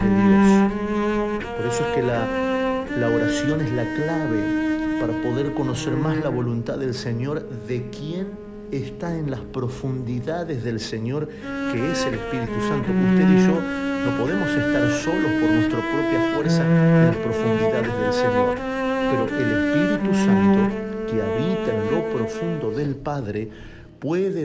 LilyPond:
\new Staff \with { instrumentName = "cello" } { \time 4/4 \tempo 4 = 84 g4 gis4 ais4 c'4 | d'4 dis'2. | dis4 gis2.~ | gis1 |
cis'8 c'8 ais8 gis8 fis4 cis'4 | d'4 dis'4 e'4 e4 | a4 b4 c'4 d'4 | g4 a2. | }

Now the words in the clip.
de Dios. Por eso es que la, la oración es la clave para poder conocer más la voluntad del Señor, de quién está en las profundidades del Señor, que es el Espíritu Santo. Usted y yo no podemos estar solos por nuestra propia fuerza en las profundidades del Señor, pero el Espíritu Santo, que habita en lo profundo del Padre, puede